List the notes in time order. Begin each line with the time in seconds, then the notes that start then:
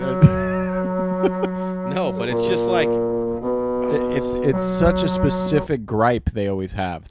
0.00 F#3
2.28 A#2
3.40 B2
4.51 F#3